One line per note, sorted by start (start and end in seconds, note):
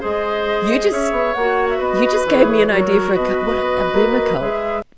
0.00 0.89 G#3
0.00 1.35 G#4
0.00 0.90 C5
0.00 0.91 D#5
0.89 1.11 C#4
0.89 1.78 C#5
0.89 1.34 E5
1.11 1.33 B3
1.34 1.78 A#3
1.34 2.29 F#4
1.34 1.67 F#5
1.69 1.80 E5
1.78 2.23 B3
1.78 2.67 B4
1.78 2.25 D#5
2.25 2.70 E3
2.25 2.68 G#4
2.25 3.14 C#5
2.68 3.15 F#3
2.68 4.36 F#4
2.68 3.14 A#4
3.14 3.60 B2
3.14 4.82 B4
3.14 4.37 D#5
3.60 3.92 B3
3.92 4.37 A#3
4.38 4.82 G#3
4.38 4.82 G#4
4.38 4.82 E5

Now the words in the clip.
You just, you just gave me an idea for a. What a, a boomer cult.